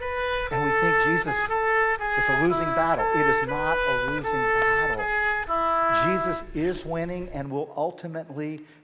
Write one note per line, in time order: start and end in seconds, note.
0.00 0.50 B4
0.50 1.25 A4
1.25 1.49 G#4
1.49 1.98 A4
1.99 2.48 G#4
2.48 2.97 E4
2.97 3.47 A4
3.47 4.21 B4
4.23 4.97 A4
4.97 5.46 G#4
5.47 6.46 E4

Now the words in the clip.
and we think Jesus is a losing battle. It is not a losing battle. Jesus is winning and will ultimately